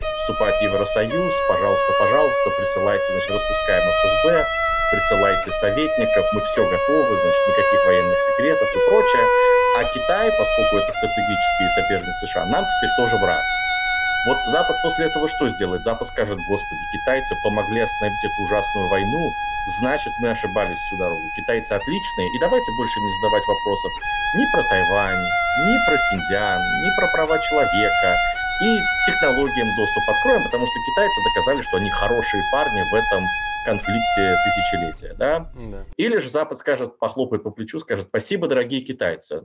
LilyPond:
\new Staff \with { instrumentName = "violin" } { \time 4/4 \tempo 4 = 55 dis''4 cis''2 dis''4 | e''4 dis''4 cis''2 | b'4 dis''4 f''4 fis''4~ | fis''2. gis''4~ |
gis''1 | ais''2 gis''4 f''4 | fis''4 f''4 fis''4 gis''4 | ais''4 gis''2 f''4 | }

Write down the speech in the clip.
вступать в Евросоюз, пожалуйста, пожалуйста, присылайте, значит, распускаем ФСБ, присылайте советников, мы все готовы, значит, никаких военных секретов и прочее. А Китай, поскольку это стратегический соперник США, нам теперь тоже враг. Вот Запад после этого что сделает? Запад скажет, господи, китайцы помогли остановить эту ужасную войну, значит, мы ошибались всю дорогу. Китайцы отличные, и давайте больше не задавать вопросов ни про Тайвань, ни про Синьцзян, ни про права человека, и технологиям доступ откроем, потому что китайцы доказали, что они хорошие парни в этом конфликте тысячелетия. Да? Да. Или же Запад скажет, похлопает по плечу, скажет, спасибо, дорогие китайцы.